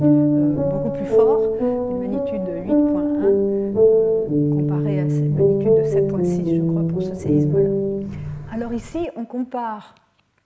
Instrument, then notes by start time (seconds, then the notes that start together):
tuba
0.00 D4
0.56 C#4
1.09 A3
1.59 B3
2.12 C#4
2.68 D4
3.21 G3
3.75 A3
4.27 D3
5.37 G3
5.64 A3
5.91 G3
6.17 F3
6.43 E3
6.93 F#3
7.25 D3
7.51 G3